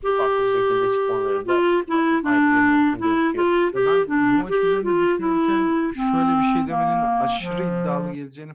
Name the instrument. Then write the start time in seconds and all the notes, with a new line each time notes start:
clarinet
0.02 G4
1.45 F4
1.87 E4
2.22 D4
2.98 E4
3.34 F4
3.72 G4
4.06 D4
4.48 G4
4.82 F4
5.19 E4
5.94 C4
6.68 A#3
7.39 F3